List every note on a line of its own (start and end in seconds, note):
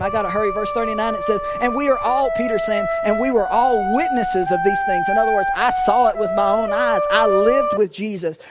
0.00 2.22 D5
2.22 3.33 E5
3.33 4.44 F#5
4.44 5.56 G5
5.56 6.12 F#5
6.14 6.67 E5
6.67 7.77 D5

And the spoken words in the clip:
I got to hurry. Verse 39 it says, And we are all, Peter saying, and we were all witnesses of these things. In other words, I saw it with my own eyes. I lived with Jesus.